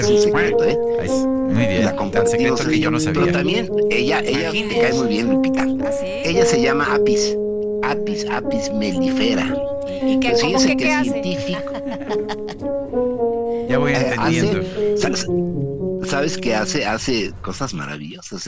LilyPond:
\new Staff \with { instrumentName = "tuba" } { \time 4/4 \tempo 4 = 114 gis4 ais4 c'4 cis'4 | ais4 dis4 f8 fis8 gis4~ | gis4 ais4 c'4 cis'4 | ais4 gis2. |
cis'4 c'4 cis'4 c'8 ais8 | c'4 cis'2 gis4 | cis'8 b8 ais4 b4 e8 fis8 | gis8 fis8 f8 cis8 fis2 | }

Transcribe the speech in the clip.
Es un secreto, ¿eh? Es- muy bien. La tan compartimos secreto que yo no sabía. Pero también ella, ella te Imagínense. cae muy bien, Lupita. ¿Ah, sí? Ella se llama Apis. Apis, Apis mellifera. ¿Y, y qué, Pues cómo que, que qué hace? científico. Ya voy Eh, entendiendo. hace- sa- ¿Sabes qué hace? Hace cosas maravillosas.